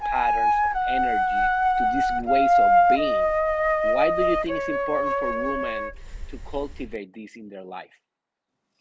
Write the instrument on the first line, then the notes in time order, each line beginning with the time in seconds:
flute
0.00 G#5
0.73 F#5
2.25 F5
2.96 D#5
4.47 C#5